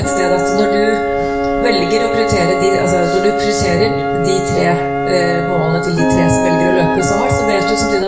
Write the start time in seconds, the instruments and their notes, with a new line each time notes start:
0.00 trombone C#4, tuba C#4, horn G#4, trumpet F5
3.89 tuba C#3
5.96 tuba C4, trombone D#4, trumpet G#5
6.98 trombone C#4, tuba C#4, trumpet F5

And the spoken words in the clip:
et sted at når du velger å prioritere de Altså når du prioriterer de tre eh, målene til de tre som velger å løpe så hardt, så vet du samtidig